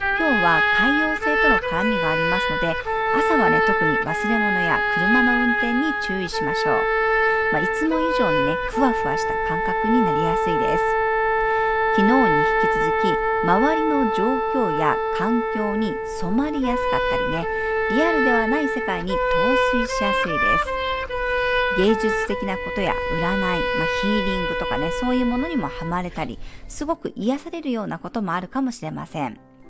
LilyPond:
\new Staff \with { instrumentName = "oboe" } { \time 4/4 \tempo 4 = 74 gis'4. a'8 b'4. a'8~ | a'4 gis'2~ gis'8. a'16~ | a'4.~ a'16 b'4 a'4~ a'16~ | a'1~ |
a'1~ | a'8 b'4 a'2 b'8~ | b'8 c''8 d''8 c''8 b'4 a'8 b'8~ | b'1 | }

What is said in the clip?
今日は海洋星との絡みがありますので、朝はね、特に忘れ物や車の運転に注意しましょう。まあ、いつも以上にね、ふわふわした感覚になりやすいです。昨日に引き続き、周りの状況や環境に染まりやすかったりね、リアルではない世界に陶酔しやすいです。芸術的なことや占い、まあ、ヒーリングとかね、そういうものにもハマれたり、すごく癒されるようなこともあるかもしれません。